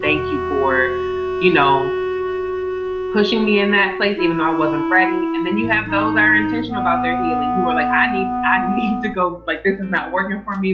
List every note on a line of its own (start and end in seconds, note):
0.00 4.14 F#4
4.15 5.82 E4
5.86 6.66 D#4
6.66 9.15 B3